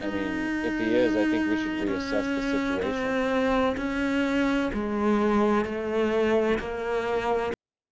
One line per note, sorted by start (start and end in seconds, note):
0.00 1.87 D#4
1.87 2.80 C#4
2.82 3.75 C4
3.77 4.70 C#4
4.73 5.65 G#3
5.65 6.58 A3
6.58 7.52 A#3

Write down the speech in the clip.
I mean, if he is, I think we should reassess the situation. yeah, I agree.